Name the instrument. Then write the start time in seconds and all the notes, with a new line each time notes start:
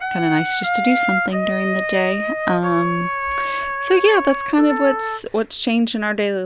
trumpet
0.00 F#5
0.63 F5
1.32 D#5
2.62 C#5
4.57 A4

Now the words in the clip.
kind of nice just to do something during the day. Um, so yeah, that's kind of what's what's changed in our daily